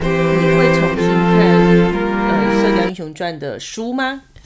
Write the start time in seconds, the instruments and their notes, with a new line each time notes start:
0.00 cello E3, viola C4, violin G4 C5
0.95 cello F3, violin F4 A4
1.91 cello G3, viola A#3, violin A#4
2.44 violin E4